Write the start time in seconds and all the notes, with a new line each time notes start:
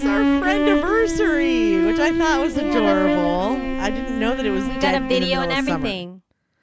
0.00 C#4
0.43 D4
0.86 E4
2.54 D4
3.40 C4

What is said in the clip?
Today's our friend anniversary, which I thought was We adorable. I didn't know that it was. We got a video and summer. everything.